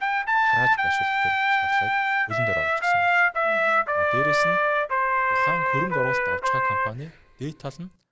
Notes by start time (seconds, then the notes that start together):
0.00 G5
0.26 A5
0.77 G5
2.29 E5
2.81 F5
3.34 E5
3.87 D5
4.90 C5
5.90 B4
6.42 C5